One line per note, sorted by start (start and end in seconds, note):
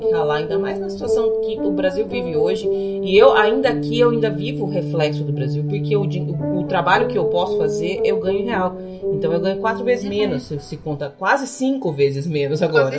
0.00 0.48 A3
0.48 1.00 G3
1.05 1.57 A3
1.57 1.82 D4
1.82 2.08 C#4
2.11 2.33 B3
2.33 2.59 A3
2.62 3.14 G3
3.15 3.65 A3
3.65 6.38 D3
6.40 6.66 D4
6.66 6.92 C#4
6.94 7.18 B3
7.18 7.43 A3
7.43 7.96 G#3
7.96 8.22 A3
8.25 8.51 G3
8.52 9.00 F#3
9.00 10.05 G3